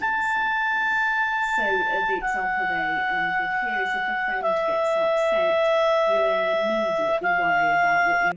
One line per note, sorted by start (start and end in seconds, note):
0.00 2.21 A5
2.21 4.42 F#5
4.42 7.20 E5
7.22 8.32 F5